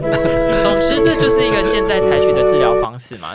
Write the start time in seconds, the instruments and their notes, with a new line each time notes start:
0.00 tuba G#3, viola E4, horn B4, flute E5
0.94 tuba A3, horn A4, flute C#5
1.91 tuba F#3, viola F#4, flute D5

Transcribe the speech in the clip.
总之，这就是一个现在采取的治疗方式嘛。